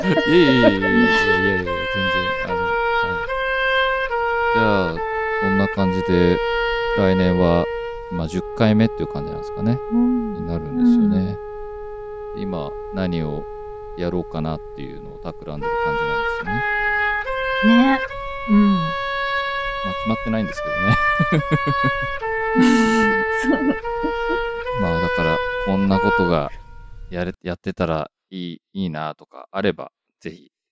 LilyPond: \new Staff \with { instrumentName = "oboe" } { \time 4/4 \tempo 4 = 73 ais'4 a'4 c''4 ais'4 | c''4 ais'4 a'4 ais'4~ | ais'2 gis'2~ | gis'1~ |
gis'2. ais'4 | gis'4 c''4 cis''2~ | cis''4 d''4 cis''4 a'4~ | a'4 ais'4 b'4. ais'8 | }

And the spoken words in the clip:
いやいやいやいやいやいやいや、全然。あの、はい。じゃあ、そんな感じで、来年は、まあ、10回目っていう感じなんですかね。うん、になるんですよね。うん、今、何をやろうかなっていうのを企んでる感じなんですよね。ね。うん。まあ、決まってないんですけどね。そうまあ、だから、こんなことがやれ、やってたらいい、いいなとかあれば、ぜひ、